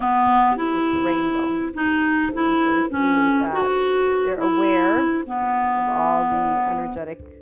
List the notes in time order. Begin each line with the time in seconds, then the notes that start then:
0.00 B3
0.56 E4
1.74 D#4
2.33 E4
2.89 C#4
3.52 F#4
4.36 E4
5.26 B3